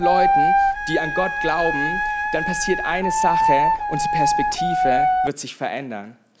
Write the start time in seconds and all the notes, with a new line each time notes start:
0.00 G5
0.72 G#5
3.01 A5
3.78 G#5
4.55 F#5